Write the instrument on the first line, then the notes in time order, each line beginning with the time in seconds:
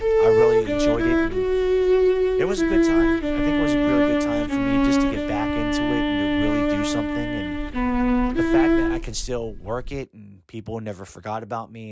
viola
0.00 A4
0.66 D4
0.98 E4
1.31 F#4
2.57 E4
3.21 D4
4.48 C#4
5.14 D4
7.72 B3
8.35 E4